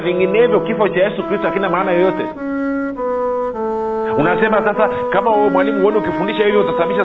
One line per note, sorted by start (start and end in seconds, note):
0.00 1.18 E3
1.18 1.76 E4
1.77 2.35 D#4
2.35 2.94 C#4
2.95 3.52 B3
3.52 4.70 A3
4.72 5.29 B3
5.29 5.88 C#4
5.88 6.47 D#4
6.48 7.04 B3